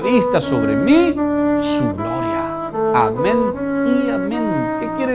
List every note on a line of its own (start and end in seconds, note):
0.00 0.39 B3
0.40 1.14 C#4
1.14 1.93 D4
1.97 2.72 E4
2.72 3.11 A3
3.15 3.53 B3
3.53 4.31 C#4
4.31 5.10 D#4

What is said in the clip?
vista sobre mí su gloria. Amén y amén. ¿Qué quiere